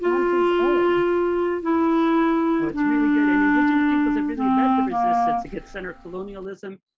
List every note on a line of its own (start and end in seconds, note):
0.00 1.62 F4
1.62 2.71 E4
2.72 4.35 D4
4.35 4.88 C4
4.88 5.43 A#3